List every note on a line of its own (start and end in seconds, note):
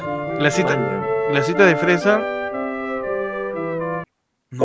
0.00 0.25 D3
0.00 0.25 F4
0.00 0.98 D5
0.00 1.01 F5
0.25 0.50 E3
0.25 0.52 G4
0.52 0.76 F3
0.52 2.01 A4
0.76 1.01 G3
0.98 1.52 A3
0.98 1.49 C#5
0.98 1.51 E5
1.51 2.00 D4
1.51 2.77 D5
1.51 2.01 F5
2.00 2.51 B3
2.00 3.77 G4
2.00 2.51 G5
2.51 3.01 C4
2.51 3.02 E5
2.80 3.28 C5
3.02 3.53 G3
3.02 3.52 D5
3.28 4.03 B4
3.53 4.04 E3
3.53 3.79 E5
3.79 4.04 F4
3.79 4.04 D5